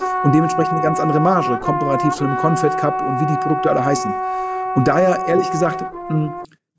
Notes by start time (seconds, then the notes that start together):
0.00 F#4
1.63 F4
2.17 F#4
5.92 F4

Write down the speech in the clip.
und dementsprechend eine ganz andere Marge komparativ zu einem Confed Cup und wie die Produkte alle heißen. Und daher, ehrlich gesagt, hm,